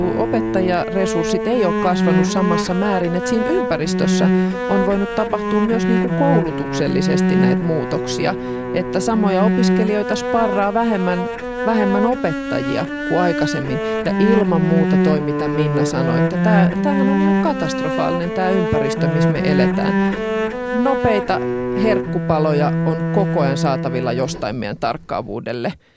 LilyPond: \new Staff \with { instrumentName = "cello" } { \time 4/4 \tempo 4 = 79 a,4 a4 gis8 fis8 gis8 ais8 | b4 fis4 b8 ais8 gis8 fis8 | e8 cis8 fis4 b,2 | fis4 b4 ais4 b4 |
cis'4 d'4 a8 g8 fis4 | d4 e8 f8 g4 c'4 | a4 e8 fis8 g8 a8 b4 | b,4 e2. | }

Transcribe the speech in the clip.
opettajaresurssit ei ole kasvanut samassa määrin, että siinä ympäristössä on voinut tapahtua myös niin kuin koulutuksellisesti näitä muutoksia, että samoja opiskelijoita sparraa vähemmän vähemmän opettajia kuin aikaisemmin. Ja ilman muuta toi, mitä Minna sanoi, että tämä, tämähän on ihan katastrofaalinen tämä ympäristö, missä me eletään. Nopeita herkkupaloja on koko ajan saatavilla jostain meidän tarkkaavuudelle–